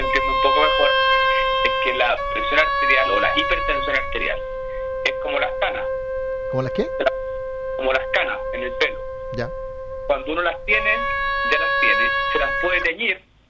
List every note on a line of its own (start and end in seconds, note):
0.00 2.11 C5
2.16 4.29 C#5
4.29 10.70 C5
10.70 12.85 C#5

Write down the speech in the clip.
entiende un poco mejor, es que la presión arterial o la hipertensión arterial es como las canas. ¿Como las qué? Como las canas en el pelo. Ya. Cuando uno las tiene, ya las tiene, se las puede teñir